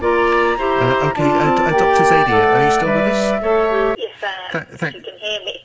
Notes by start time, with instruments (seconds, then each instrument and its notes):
0.00 bassoon A#3, clarinet F4, oboe D5, flute A#5
0.57 bassoon E4, clarinet G4, oboe C5
1.14 bassoon D4, clarinet F4, oboe D5, flute A5
1.42 bassoon C4
1.69 bassoon A#3, clarinet G4, flute G5
2.27 bassoon A3, clarinet A4, flute F#5
2.82 bassoon G3, clarinet B4, flute E5
3.41 bassoon A3, clarinet A4, oboe C#5
3.70 clarinet G4